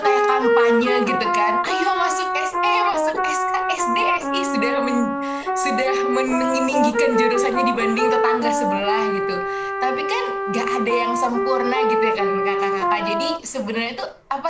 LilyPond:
\new Staff \with { instrumentName = "trombone" } { \time 4/4 \tempo 4 = 143 gis'4 ais'4 gis'8 fis'8 f'4 | fis'2 f'4 dis'8 fis'8~ | fis'4 f'4 cis'2~ | cis'4 fis'4 g'4 e'4 |
d'8 ais'8 a'8 g'8 f'8 g'8 a'4 | d'4 g'2.~ | g'2 f'4 g'4 | a'4 g'4. f'8 e'4 | }